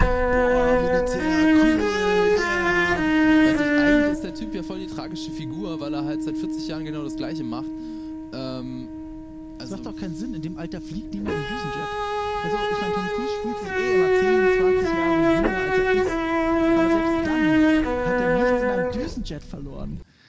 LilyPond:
\new Staff \with { instrumentName = "cello" } { \time 4/4 \tempo 4 = 101 b2 dis'4 gis'4 | f'4 dis'4 d'4 dis'4~ | dis'1~ | dis'1~ |
dis'2. gis'4~ | gis'2. fis'4~ | fis'4 e'4 fis'4 e'4~ | e'4 dis'4 b2 | }